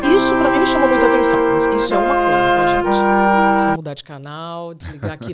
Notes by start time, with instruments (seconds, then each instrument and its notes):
0.00 bassoon C3, clarinet E4, oboe G4, flute C5
0.95 bassoon A#3
1.87 bassoon G#3, clarinet F4, oboe C5, flute F5
2.83 bassoon G3, oboe A#4, flute G5
3.32 clarinet E4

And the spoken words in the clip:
isso para mim me chamou muito a atenção. Mas isso é uma coisa, tá, gente? Não precisa mudar de canal, desligar aqui.